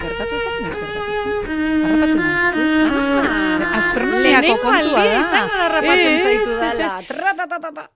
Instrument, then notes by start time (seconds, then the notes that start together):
cello
0.00 A#4
0.72 G#4
1.46 D#4
2.17 F4
2.52 D#4
2.88 C#4
3.26 D#4
3.60 F4
3.98 F#4
4.34 G#4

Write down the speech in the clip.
gertatu ez dakit noiz gertatu zen. Harrapatu nauzu. Ah, Astronomiako kontua da. izango da rapatzen Ez, zaitu dala.